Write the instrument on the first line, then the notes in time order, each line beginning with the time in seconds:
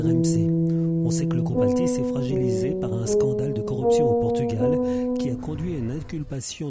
tuba
0.00 E3
1.54 B3
2.29 F#3
3.05 G#3
3.81 A#3
4.59 B3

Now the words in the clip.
RMC On sait que le groupe Altis est fragilisé par un scandale de corruption au Portugal qui a conduit à une inculpation